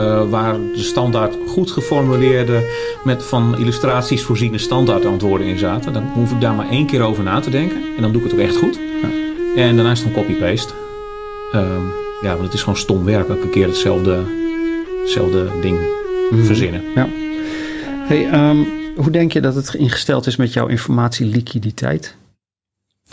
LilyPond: \new Staff \with { instrumentName = "viola" } { \time 4/4 \tempo 4 = 101 f'2. ais'8 gis'8 | ais'4 gis'2~ gis'8. f'16~ | f'8. dis'4 cis'2 dis'16~ | dis'4.~ dis'16 f'4 dis'4 f'16~ |
f'8. dis'4 gis'2~ gis'16~ | gis'2 fis'2 | e'4 fis'4 gis'4 fis'8 e'8 | dis'2 cis'4 dis'4 | }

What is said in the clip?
Uh, waar de standaard goed geformuleerde, met van illustraties voorziene standaard antwoorden in zaten. Dan hoef ik daar maar één keer over na te denken. En dan doe ik het ook echt goed. Ja. En daarna is het gewoon copy-paste. Um, ja, want het is gewoon stom werk. Elke keer hetzelfde, hetzelfde ding Mhm. verzinnen. Ja. Hey, um, hoe denk je dat het ingesteld is met jouw informatieliquiditeit?